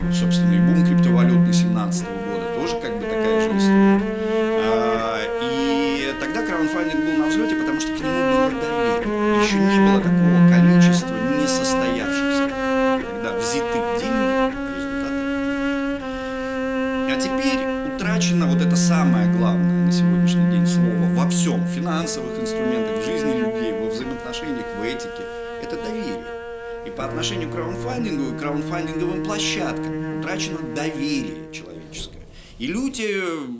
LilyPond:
\new Staff \with { instrumentName = "cello" } { \time 4/4 \tempo 4 = 60 f2 ais4 a8 g8 | a4 ais4 dis'2 | c'8 ais8 gis8 g8 f4 c'4 | cis'8 c'8 ais4 c'8 cis'4. |
c'2 f2~ | f2 a2 | ais2. ais,4 | dis1 | }